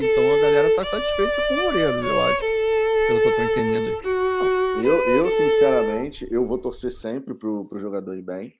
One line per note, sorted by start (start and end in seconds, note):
0.00 0.80 A4
0.82 2.02 D5
2.02 2.40 C#5
2.40 4.00 A4
4.04 4.83 F#4
4.83 5.23 B4
5.23 6.03 A4